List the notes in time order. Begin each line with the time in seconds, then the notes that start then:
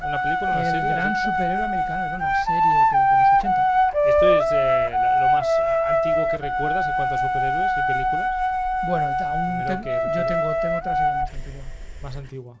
0.00 F#5
2.19 G5
2.45 A5
2.93 G5
3.42 F#5
3.93 D5
4.39 E5
4.90 F#5
5.40 E5
6.40 F#5
9.83 E5
10.80 F#5